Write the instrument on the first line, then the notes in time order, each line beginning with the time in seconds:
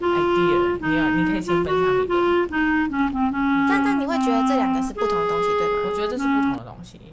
clarinet
0.01 F4
0.79 D#4
1.45 F4
1.65 F#4
2.06 F4
2.48 D#4
2.89 C#4
3.11 C4
3.31 C#4
4.09 C4
4.95 G#4
6.15 C#4